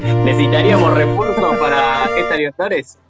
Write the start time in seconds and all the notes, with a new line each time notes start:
0.00 A#2 D4 F4 A#4
1.18 A#3 A#4 D5 F5